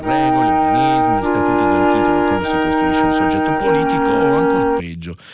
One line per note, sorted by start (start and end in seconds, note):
0.00 1.20 D#4
0.00 4.80 A#4
0.00 1.20 G5
1.20 2.40 D4
1.20 2.39 F4
1.20 2.40 G#5
2.39 3.59 D#4
2.39 3.61 D#4
2.39 4.80 G5
3.62 4.80 A#3
3.62 4.80 C#4